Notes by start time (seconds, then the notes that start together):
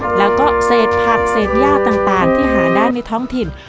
0.00 A#3 F4 A#4 D5
1.43 G3 G4 B4
2.19 C4 C5 D#5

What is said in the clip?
แล้วก็เศษผักเศษหญ้าต่างๆ ที่หาได้ในท้องถิ่น